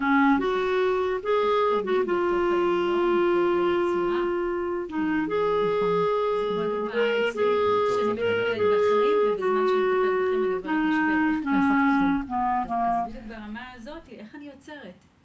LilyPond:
\new Staff \with { instrumentName = "clarinet" } { \time 4/4 \tempo 4 = 147 cis'4 fis'2 gis'4~ | gis'8 fis'8 f'2.~ | f'1 | dis'4 gis'2.~ |
gis'4 ais'4 gis'2 | ais'4 gis'2 fis'4~ | fis'2 dis'2 | cis'2 b4 ais4 | }